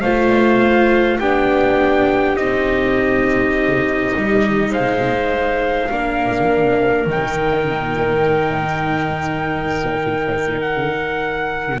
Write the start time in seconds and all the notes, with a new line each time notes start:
0.00 A3 F4 C5 F5
1.18 B3 D4 G4 G5
2.36 C4 D#4 D#5
4.16 G3
4.71 G#3 C5 F5
5.89 A#3 D4 A#4
7.06 D#3 D#4 G5
10.61 F#5